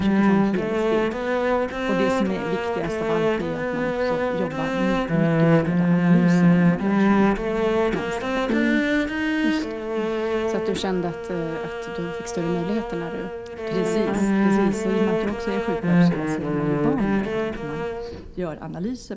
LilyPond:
\new Staff \with { instrumentName = "cello" } { \time 4/4 \tempo 4 = 106 g4 a4 b4 c'4 | ais4 a4 b2 | c'4 e4 f2 | g4 a4 ais8 c'8 d'4 |
dis'4 a2 ais4~ | ais1 | a4 g4 a4 ais4 | f8 dis8 d4 g8 a8 ais4 | }